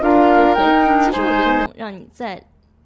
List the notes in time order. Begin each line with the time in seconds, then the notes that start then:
0.00 D4 F4 A#4 F5
0.54 D#4 G5
0.60 D#4
0.85 D4
1.11 G#3 D#4 C5 G#5